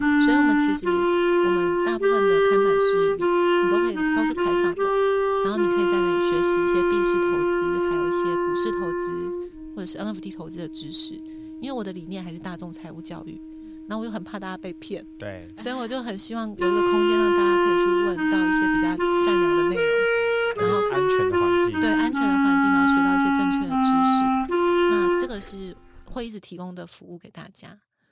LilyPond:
\new Staff \with { instrumentName = "clarinet" } { \time 4/4 \tempo 4 = 76 d'4 f'4. g'4. | f'4 dis'8 f'8 g'4 f'4~ | f'1 | dis'1~ |
dis'1~ | dis'4 f'2 dis'4 | f'4 ais'4 gis'8 fis'8 f'8 dis'8 | cis'2 c'4 f'4 | }